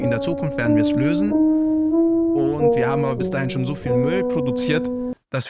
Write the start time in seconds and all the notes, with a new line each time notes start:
0.00 C#4
0.64 D4
1.30 D#4
1.90 E4
2.59 A#3
3.17 F#3
3.85 B3